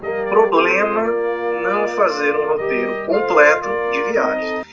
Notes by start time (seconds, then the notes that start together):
0.00 G3 A#3 G4 D#5
0.25 D5
0.49 A3 C4 C5
0.78 F4
1.02 A#3 D5
2.07 F4 A#4
2.31 A3
2.56 G3 G4 D#5
3.09 A3 F4 C5 F5
3.60 A#3 A#4 D5
4.14 C4 D#4 D#5
4.38 A4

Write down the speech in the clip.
problema não fazer um roteiro completo de viagens.